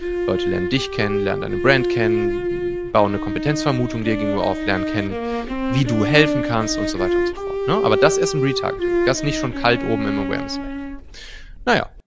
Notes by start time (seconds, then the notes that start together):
0.00 F4
0.75 G4
1.47 F4
2.93 D#4
4.03 D4
4.39 D#4
5.10 A#3
5.47 C4
5.84 D4
6.59 D#4
6.96 F4
7.35 G4
8.78 F4
9.14 D#4
9.52 C#4